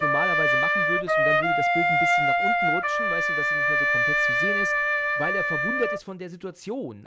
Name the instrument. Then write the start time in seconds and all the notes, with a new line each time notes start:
trumpet
0.00 D5
1.07 D#5
1.42 F5
2.82 D5